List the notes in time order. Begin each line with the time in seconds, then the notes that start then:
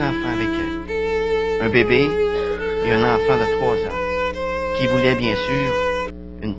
0.00 E4
0.87 A4
1.76 G#4
2.59 A4
3.89 B4
4.34 C5
5.21 B4